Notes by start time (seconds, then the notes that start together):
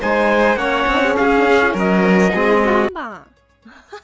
0.00 G#3 D#4 C5 G#5
0.55 A#3 C#4 C#5 F#5
0.86 C4
1.16 C#4 G#4 F5
1.73 F#3 A#4 D#5
2.33 G#3 C4 G#4
2.64 F#4